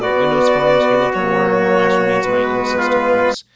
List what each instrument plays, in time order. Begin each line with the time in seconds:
0.00 bassoon B3, horn B3, trumpet F#4, violin D5
1.13 bassoon F#3, horn A#3, violin C#5
2.23 bassoon G#3, horn B3, violin B4
2.78 trumpet F4